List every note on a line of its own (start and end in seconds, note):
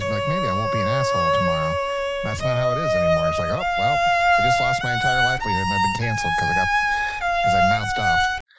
0.00 2.38 C#5
2.39 3.59 D#5
3.59 4.79 F5
4.79 5.39 F#5
5.39 5.99 A#5
6.01 7.20 G#5
7.20 7.79 F5
7.79 8.39 F#5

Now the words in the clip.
and be like, maybe I won't be an asshole tomorrow. That's not how it is anymore. It's like, oh well, I just lost my entire livelihood and I've been canceled because I got because I mouthed off.